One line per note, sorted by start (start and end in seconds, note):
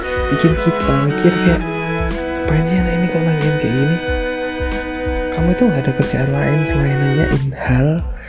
0.00 0.29 B3
0.00 0.53 F#4
0.00 1.06 B4
0.00 0.55 D#5
0.29 0.55 A3
0.55 1.07 G#3
0.55 0.82 B3
0.55 1.08 E5
0.82 1.08 C#4
1.06 1.59 F#3
1.06 1.61 D#4
1.06 1.59 A4
1.06 1.59 F#5
1.59 2.13 E3
1.59 2.67 E4
1.59 1.86 G#4
1.59 2.12 G#5
1.86 2.12 A4
2.12 6.33 B3
2.12 7.36 B4
2.12 6.33 F#5
2.67 6.34 D#4
6.33 6.86 E4
6.33 6.87 E4
6.33 6.85 G#5
6.85 7.36 D#4
6.85 7.36 F#4
6.85 7.36 F#5